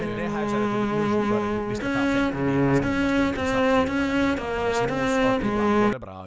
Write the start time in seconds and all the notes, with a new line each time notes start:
0.00 G#3
1.81 C#4
2.33 C#3
2.83 C#4
3.35 C4
3.87 C#4
4.37 A#3
4.89 C4
5.42 G#3